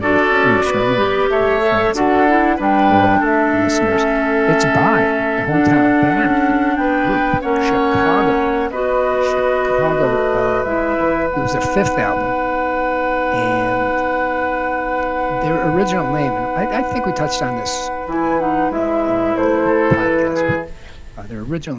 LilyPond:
<<
  \new Staff \with { instrumentName = "flute" } { \time 4/4 \tempo 4 = 93 d''2 e''4 fis''4 | g''4 e''2.~ | e''8 fis''2 g''4 fis''8~ | fis''4. dis''2~ dis''8~ |
dis''8 e''4 fis''2~ fis''8~ | fis''1~ | fis''1 | gis''8 fis''8 e''4 c''4 b'4 | }
  \new Staff \with { instrumentName = "oboe" } { \time 4/4 a'4 b'4 cis''4 a'4 | b'4 a'2.~ | a'2~ a'8 b'4 cis''8~ | cis''4. b'2~ b'8~ |
b'1~ | b'1~ | b'1~ | b'2~ b'8 a'4 gis'8 | }
  \new Staff \with { instrumentName = "clarinet" } { \time 4/4 fis'4. g'4 a'8 fis'8 e'8 | d'2 cis'2~ | cis'8 d'2. cis'8~ | cis'4. fis'2~ fis'8~ |
fis'8 e'4 dis'2~ dis'8~ | dis'1~ | dis'1 | e'8 dis'8 e'2. | }
  \new Staff \with { instrumentName = "bassoon" } { \time 4/4 d'8 cis'8 b4 a4 d'4 | g4 a2.~ | a8 d'4 cis'4 b4 ais8~ | ais4. b2 a8~ |
a8 gis8 e8 b2~ b8~ | b1~ | b1 | e4 gis4 a4 e4 | }
>>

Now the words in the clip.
with you, Sherman, and, and our friends and loyal listeners. It's by the hometown band here, group, Chicago. Uh, Chicago, um, it was their fifth album, and their original name, and I, I think we touched on this you know, uh, in an earlier podcast, but uh, their original